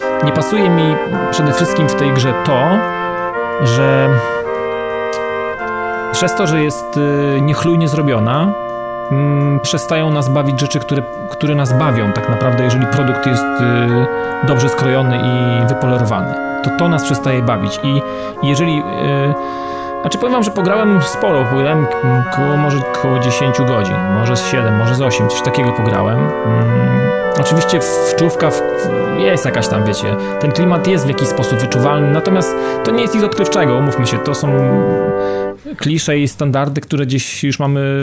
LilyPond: <<
  \new Staff \with { instrumentName = "clarinet" } { \time 4/4 \tempo 4 = 54 c''2. d''4 | dis''4 f''4 d''2~ | d''2~ d''8 dis''4 f''8~ | f''8 fis''2 f''4 dis''8~ |
dis''8 cis''2. fis''8~ | fis''8 d''4 cis''4 b'4 d''8~ | d''4. c''4. b'4 | c''8 b'8 a'2 g'4 | }
  \new Staff \with { instrumentName = "trumpet" } { \time 4/4 g'4 f'8 g'8 a'4 ais'4 | c''2 ais'2~ | ais'2~ ais'8 gis'4.~ | gis'8 ais'4 gis'2~ gis'8~ |
gis'2~ gis'8 ais'8 b'8 cis''8~ | cis''4 b'4 ais'8 fis'4. | b'8 a'8 g'8 fis'8 g'8 d'4. | g'2 fis'4 d'4 | }
  \new Staff \with { instrumentName = "trombone" } { \time 4/4 dis'8 d'8 c'4 f'2 | g'4 f'2.~ | f'2~ f'8 dis'4 cis'8~ | cis'4. dis'4. cis'4 |
c'8 f'2 fis'4.~ | fis'2~ fis'8 d'4 c'8 | b2~ b8 a8 g4~ | g4 e'4 d'8 c'8 b4 | }
  \new Staff \with { instrumentName = "bassoon" } { \time 4/4 c'8 ais8 a8 g8 f4 ais4~ | ais4 a4 ais2~ | ais2~ ais8 c'4 cis'8~ | cis'8 ais4 c'4 cis'4 gis8~ |
gis8 cis2 fis8 gis8 ais8 | fis8 b4 fis4 b4 a8 | g8 fis8 e8 d8 e8 fis8 g8 fis8 | e8 d8 c4 d4 g,4 | }
>>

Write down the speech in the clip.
nie pasuje mi przede wszystkim w tej grze to, że przez to, że jest y, niechlujnie zrobiona, mm, przestają nas bawić rzeczy, które, które nas bawią tak naprawdę, jeżeli produkt jest y, dobrze skrojony i wypolerowany. To to nas przestaje bawić. I jeżeli znaczy powiem wam, że pograłem sporo, pograłem koło, może około 10 godzin, może z 7, może z 8, coś takiego pograłem. Oczywiście w, jest jakaś tam, wiecie, ten klimat jest w jakiś sposób wyczuwalny, natomiast to nie jest nic odkrywczego, umówmy się, to są klisze i standardy, które gdzieś już mamy